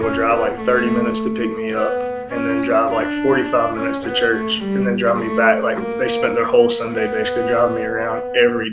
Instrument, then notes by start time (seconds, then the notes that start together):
double bass
0.01 C#4
0.31 B3
0.57 A3
1.73 B3
2.29 C#4
2.90 D4
3.75 C#4
4.06 B3
4.32 A3
4.59 G3
5.18 A3
5.78 A#3
6.93 B3